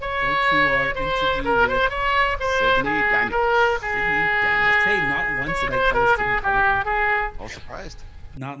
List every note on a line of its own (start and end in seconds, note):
0.00 0.94 C#5
0.94 1.42 C5
1.44 1.68 A#4
1.68 1.89 C5
1.89 2.37 C#5
2.39 2.84 C5
2.84 3.31 G#4
3.31 3.78 A#4
3.81 5.47 G#4
5.47 5.70 C#5
5.71 5.93 C5
5.93 6.17 A#4
6.17 6.41 G#4
6.43 6.84 G4
6.84 7.32 G#4